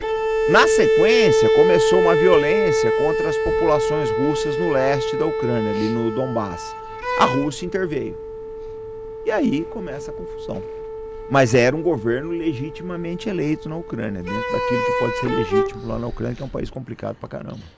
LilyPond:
\new Staff \with { instrumentName = "violin" } { \time 4/4 \tempo 4 = 122 a'1~ | a'1~ | a'1~ | a'2~ a'16 b'4 a'8.~ |
a'1~ | a'1~ | a'1~ | a'4 b'2 a'8 g'8 | }